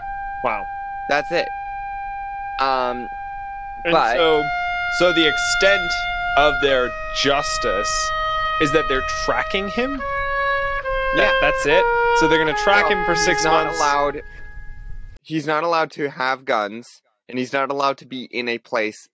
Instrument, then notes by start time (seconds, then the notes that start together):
oboe
0.00 G5
4.16 F5
6.67 D#5
9.98 C#5
10.83 C5
11.69 A#4
12.50 G#4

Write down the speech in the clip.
Wow. That's it. Um, and but, so, so the extent of their justice is that they're tracking him. That, yeah, that's it. So they're going to track well, him for six not months. Allowed, he's not allowed to have guns, and he's not allowed to be in a place